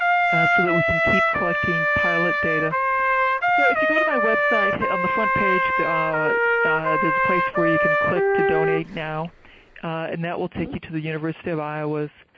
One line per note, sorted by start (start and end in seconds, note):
0.00 0.66 F5
0.66 1.34 E5
1.34 2.70 D5
2.71 3.39 C5
3.41 3.75 F5
3.75 4.09 D#5
4.09 4.78 D5
4.80 6.12 C5
6.12 6.81 A#4
6.84 7.52 C5
7.54 8.15 D5
8.15 8.83 G4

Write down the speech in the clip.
uh, so that we can keep collecting pilot data. So if you go to my website, on the front page, uh, uh, there's a place where you can click to donate now, uh, and that will take you to the University of Iowa's